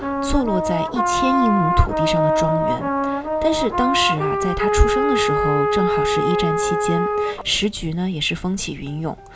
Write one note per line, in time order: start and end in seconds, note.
0.00 0.45 C#4
0.45 0.91 D#4
0.95 1.88 F4
1.88 2.79 D#4
2.79 3.23 C#4
3.23 3.69 D#4
3.70 4.16 F4
4.19 4.59 G4
4.59 7.36 G#4